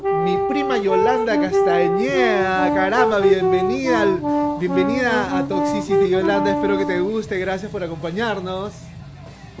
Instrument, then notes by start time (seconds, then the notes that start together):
saxophone
0.00 G4
0.86 A4
1.28 D4
1.48 G4
2.09 F#4
2.53 D4
2.93 A4
3.17 G4
3.36 F#4
3.81 E4
4.19 D4
4.64 C#4
5.04 B3
5.26 C#4
5.48 D4
5.87 G4
6.10 F#4
6.20 E4
6.30 D4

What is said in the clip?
mi prima Yolanda Castañeda, caramba, bienvenida al, bienvenida a Toxicity Yolanda, espero que te guste, gracias por acompañarnos.